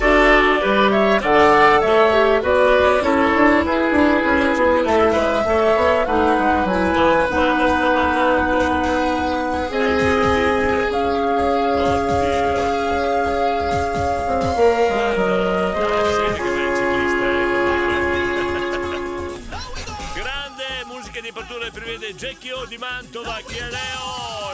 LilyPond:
<<
  \new Staff \with { instrumentName = "flute" } { \time 4/4 \tempo 4 = 99 d''4. e''8 fis''4 e''4 | d''4 cis''4 b'2 | e''2 fis''4 gis''4 | fis''1 |
gis''2 f''2~ | f''1~ | f''4 dis''2 cis''4~ | cis''1 | }
  \new Staff \with { instrumentName = "oboe" } { \time 4/4 a'4 b'8 cis''8 d''4 cis''4 | b'4 a'4 gis'2 | a'8 b'8 cis''4 b'2~ | b'1 |
dis''2 cis''2~ | cis''1~ | cis''2 c''4 gis'4~ | gis'1 | }
  \new Staff \with { instrumentName = "clarinet" } { \time 4/4 fis'4 g'4 a'4. g'8 | fis'4 e'2.~ | e'4 a'4 dis'4 e'4 | dis'1 |
gis'1~ | gis'1 | ais'2 gis'4 f'4~ | f'1 | }
  \new Staff \with { instrumentName = "bassoon" } { \time 4/4 d'4 g4 d4 a4 | b4 cis'8 d'8 e'8 d'8 cis'8 b8 | a8 gis8 a8 b8 a8 gis8 fis8 e8 | b1 |
c'2 cis'2~ | cis'2.~ cis'8 c'8 | ais8 gis8 fis4 gis4 cis4~ | cis1 | }
>>